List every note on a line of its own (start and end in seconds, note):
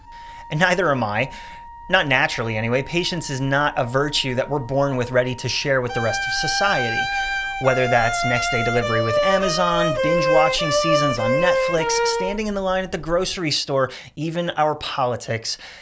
0.00 5.88 A#5
5.88 7.64 G5
7.64 8.81 F5
8.81 9.40 D5
9.41 9.96 D#5
9.96 10.55 C5
10.58 11.17 D5
11.18 11.76 C5
11.77 12.36 A#4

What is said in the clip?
And neither am I. Not naturally, anyway. Patience is not a virtue that we're born with ready to share with the rest of society. Whether that's next day delivery with Amazon, binge watching seasons on Netflix, standing in the line at the grocery store, even our politics,